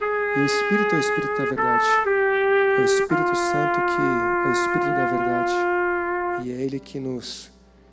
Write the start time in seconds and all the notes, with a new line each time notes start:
0.00 G#4
1.56 A4
2.05 G4
3.10 F4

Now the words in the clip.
E o Espírito é o Espírito da verdade. É o Espírito Santo que é o Espírito da verdade. E é Ele que nos,